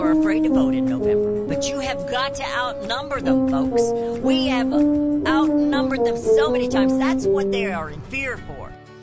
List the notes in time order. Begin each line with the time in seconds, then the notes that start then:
0.00 D#4
0.49 C4
0.99 G#3
1.46 C#4
3.23 C4
3.71 A#3
4.22 C4
4.71 D4
5.24 D#4
5.47 D4
5.72 C4
5.97 A#3
6.24 A3
6.46 B3
6.71 C4
7.22 G3